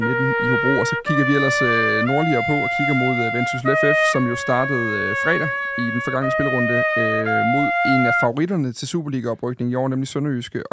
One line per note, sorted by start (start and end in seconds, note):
0.00 1.03 A#4
1.05 2.05 D5
2.05 3.61 F5
3.64 4.13 D#5
4.13 6.20 C#5
6.21 7.24 D#5
7.25 8.29 F5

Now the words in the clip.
19 i Hobro, og så kigger vi ellers øh, nordligere på og kigger mod øh, Vendsyssel FF, som jo startede øh, fredag i den forgangne spillerunde øh, mod en af favoritterne til Superliga-oprykning i år, nemlig Sønderjyske.